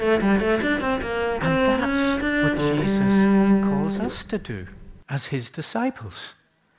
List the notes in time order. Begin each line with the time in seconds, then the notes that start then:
0.00 A3
0.21 G3
0.40 A3
0.61 D4
0.80 C4
1.01 A#3
1.41 C4
1.80 C#4
2.20 D4
2.57 D3
2.82 G3